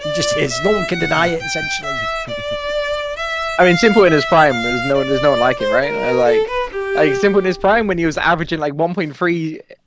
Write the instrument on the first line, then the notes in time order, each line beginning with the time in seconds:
violin
0.00 D5
0.50 E5
0.91 F#5
1.39 G5
1.82 E5
2.28 D5
3.16 E5
3.59 F5
4.05 E5
4.49 F5
4.94 D5
5.59 C5
5.82 A#4
6.25 A4
6.47 B4
6.72 G4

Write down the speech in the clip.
He just is. No one can deny it, essentially. I mean, s1mple in his prime, there's no, there's no one like him, right? Uh, like, like s1mple in his prime when he was averaging like 1.3